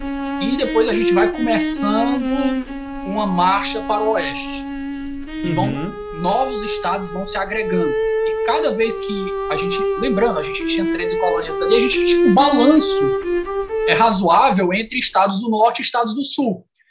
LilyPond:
\new Staff \with { instrumentName = "viola" } { \time 4/4 \tempo 4 = 136 cis'4. dis'8 f'4 dis'4 | cis'4 c'4 cis'2~ | cis'1 | dis'4 gis'2.~ |
gis'4 a'2. | g'1 | e'4 a'4 g'4 f'4 | d'4 g'4 f'8 g'8 a'4 | }